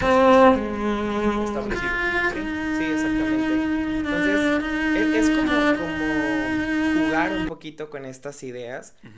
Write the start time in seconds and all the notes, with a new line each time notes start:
0.01 C4
0.55 G#3
1.74 F4
2.33 D#4
4.04 D4
4.60 D#4
5.47 D4
5.75 D#4